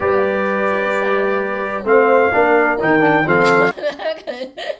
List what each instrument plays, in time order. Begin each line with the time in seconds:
0.00 tuba G3, trombone G4, horn B4, trumpet D5
1.83 tuba A3, trombone C4, horn C5, trumpet F5
2.32 tuba A#3, trombone D4, horn A#4
2.79 tuba D#3, trombone D#4, trumpet G5
2.99 trombone D4
3.26 tuba F3, trombone C4, horn A4, trumpet F5